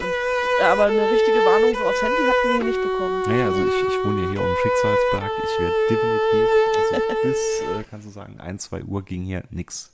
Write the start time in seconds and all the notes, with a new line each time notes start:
0.00 B4
0.87 A4
1.73 B4
2.61 F#4
4.36 B4
5.20 A4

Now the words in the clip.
Und, äh, aber eine richtige Warnung so aufs Handy hatten wir hier nicht bekommen. Naja, also ich, ich wohne ja hier auf dem Schicksalsberg. Ich wäre definitiv, also bis, äh, kannst du sagen, 1, 2 Uhr ging hier nichts,